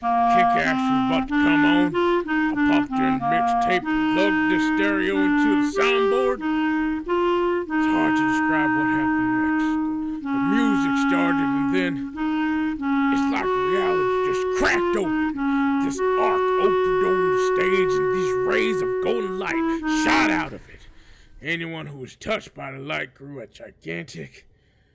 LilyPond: \new Staff \with { instrumentName = "clarinet" } { \time 4/4 \tempo 4 = 94 ais4 c'4 d'4 f'8 dis'8 | d'8 c'8 ais4 dis'2 | d'4 g'4 dis'4 f'4 | dis'1 |
cis'2. dis'4 | cis'4 fis'2 f'8 dis'8 | cis'4 fis'2.~ | fis'2~ fis'8 e'8 dis'4 | }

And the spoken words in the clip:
Kick Axe was about to come on. I popped in the mixtape and plugged the stereo into the soundboard. It's hard to describe what happened next. The, the music started, and then it's like reality just cracked open. This arc opened on the stage, and these rays of golden light shot out of it. Anyone who was touched by the light grew a gigantic